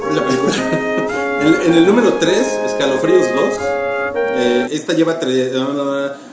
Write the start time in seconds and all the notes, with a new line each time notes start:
0.00 A#3 C#4 G4 C#5
0.54 C4 D#4 G#4 D#5
1.08 C#4 F5
1.15 C#4
1.66 A#3 A#4 G5
1.94 G#5
2.20 G#3 D#4 C5
3.02 G#4 D#5
3.58 C#4 C#5 F5
4.13 A#3 A#4 G5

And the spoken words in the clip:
La película. en, en el número 3, Escalofríos 2. eh, esta lleva tre- ah,